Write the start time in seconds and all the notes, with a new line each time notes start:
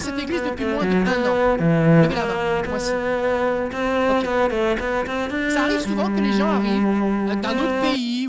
0.03 C#4
0.31 B3
0.58 A3
0.80 F#3
1.06 B3
1.59 E3
2.11 A#3
2.65 B3
3.71 C4
4.24 B3
4.50 A3
4.79 B3
5.06 C4
5.30 D4
5.84 G3
7.43 C4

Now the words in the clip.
cette église depuis moins d'un an? Levez la main, faites-moi signe. Ok. Ça arrive souvent que les gens arrivent euh, d'un autre pays